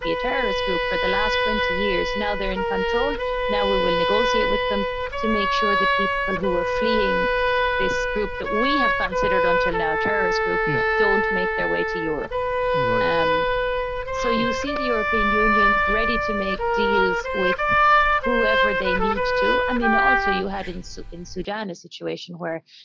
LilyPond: \new Staff \with { instrumentName = "oboe" } { \time 4/4 \tempo 4 = 94 b'1 | ais'4 b'2. | cis''2 b'2~ | b'4~ b'16 cis''4 b'4 a'8.~ |
a'2.~ a'16 b'8.~ | b'2 c''4 d''4~ | d''2 ais'4 c''8 d''8~ | d''8 c''4 b'16 a'16 b'4 g'4 | }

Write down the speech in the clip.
be a terrorist group for the last 20 years. Now they're in control. Now we will negotiate with them to make sure that people who are fleeing this group that we have considered until now terrorist group yeah. don't make their way to Europe. Right. Um, so you see the European Union ready to make deals with whoever they need to. I mean, also you had in in Sudan a situation where